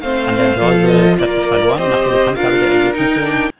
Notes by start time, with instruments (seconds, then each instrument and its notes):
0.00 cello A3, viola C4, violin C5 F5
0.56 cello F3, viola F4, violin A4
0.87 violin D#5
1.18 cello A#3, violin A#4 D5
1.76 cello C4, viola G4, violin C5 D#5
2.34 cello D4, viola F4, violin A#4 F5
2.93 viola D#4, cello D#4, violin G5
3.22 viola D4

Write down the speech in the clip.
an der Börse kräftig verloren nach der Bekanntgabe der Ergebnisse.